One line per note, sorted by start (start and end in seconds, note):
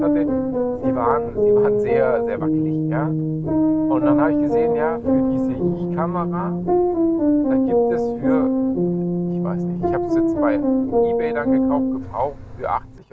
0.00 0.27 D4
0.27 0.52 C4
0.52 0.79 B3
0.82 1.03 C4
1.03 1.29 A#3
1.35 1.87 G#3
1.87 2.37 A#3
2.37 3.43 D#3
3.46 3.99 D#4
4.00 4.49 D4
4.49 5.02 A#3
5.05 5.58 C4
5.59 6.65 F3
6.67 6.93 F4
6.93 7.18 E4
7.18 7.43 D4
7.43 7.67 C4
7.67 8.20 A#3
8.23 8.75 C4
8.75 9.81 F3
9.83 10.08 F4
10.08 10.34 E4
10.35 10.61 D4
10.61 10.88 C4
10.91 11.44 A#3
11.44 11.97 C4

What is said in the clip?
hatte, sie waren, sie waren sehr, sehr wackelig, ja. Und dann habe ich gesehen, ja, für diese Yi-Kamera, da gibt es für ich weiß nicht, ich habe es jetzt bei eBay dann gekauft, gebraucht für 80